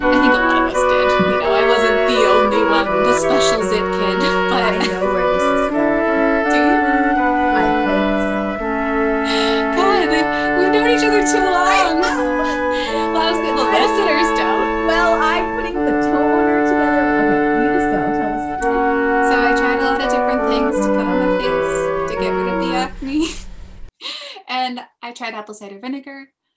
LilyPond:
<<
  \new Staff \with { instrumentName = "flute" } { \time 4/4 \tempo 4 = 84 b'8 cis''8 d''4 e''4 d''8 cis''8 | d''8 e''8 cis''2 d''4 | e''4 fis''2 e''4~ | e''2 fis''2~ |
fis''4 gis''4 a''2~ | a''2 fis''2~ | fis''1 | d''4 b'4 cis''2 | }
  \new Staff \with { instrumentName = "oboe" } { \time 4/4 fis'4 b'4 cis''4 b'8 ais'8 | b'8 cis''8 ais'2 b'4 | a'2 b'2 | a'1~ |
a'4 b'4 cis''2~ | cis''2 a'2~ | a'2 fis'2~ | fis'4 b'2 ais'4 | }
  \new Staff \with { instrumentName = "clarinet" } { \time 4/4 d'8 e'8 fis'4 g'8 fis'4 e'8 | fis'8 g'8 fis'2. | e'4 d'2. | cis'2 d'2~ |
d'2 e'2~ | e'2 d'2~ | d'2 cis'2 | b8 cis'8 d'4 g'4 fis'8 e'8 | }
  \new Staff \with { instrumentName = "bassoon" } { \time 4/4 b,4 b4 ais4 b4 | e4 fis2 b8 cis'8 | d'8 cis'8 d'8 cis'8 b8 a8 g4 | a2 d2 |
d'4 b4 a2~ | a2 d2~ | d2 ais2 | b8 a8 g8 fis8 e4 fis4 | }
>>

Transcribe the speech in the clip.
I think a lot of us did. You know, I wasn't the only one, the special zit kid. But i know where this is going do you? i think so God, we've known each other too long. know. Well, I was the listeners don't. Well, I'm putting the toner together. Okay, you just go. Tell the story. So I tried a lot of different things to put on my face to get rid of the acne. and I tried apple cider vinegar,